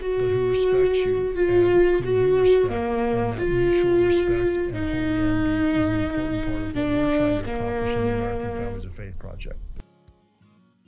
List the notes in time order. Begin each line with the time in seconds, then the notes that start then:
0.00 F#4
1.34 F4
2.04 F#4
2.69 A#3
3.38 F4
4.73 D#4
6.74 D4
7.45 A#3